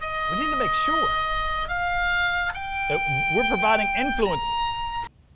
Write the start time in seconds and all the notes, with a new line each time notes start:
0.00 D#5
1.68 F5
2.54 G5
4.24 A#5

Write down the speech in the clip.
we need to make sure that we're providing influence.